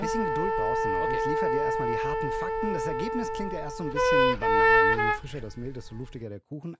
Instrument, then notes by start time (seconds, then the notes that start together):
oboe
0.00 A4
3.95 B4
4.41 A4
4.96 G#4